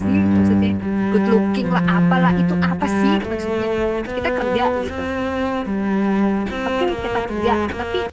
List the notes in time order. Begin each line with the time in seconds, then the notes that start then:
0.00 G2
0.81 G3
1.61 F3
2.79 G3
3.23 A3
4.05 B3
4.89 C4
5.65 G3
6.50 C4
6.88 A#3
7.28 G#3
7.71 A#3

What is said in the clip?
sih maksudnya? Good looking lah apalah itu apa sih maksudnya? Kita kerja gitu. Oke, kita kerja, tapi